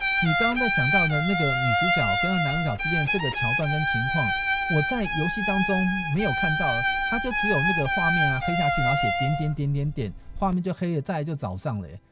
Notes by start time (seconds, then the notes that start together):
0.00 G5
0.25 F5
0.55 G5
1.09 F5
2.78 G5
3.06 G#5
3.19 A#5
3.34 G#5
3.62 G5
5.03 G#5
6.18 G5
7.29 G#5
7.85 G5
8.41 F5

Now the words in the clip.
你刚刚在讲到的那个女主角跟那男主角之间这个桥段跟情况，我在游戏当中没有看到，他就只有那个画面啊黑下去，然后写点点点点点，画面就黑了，再来就早上了。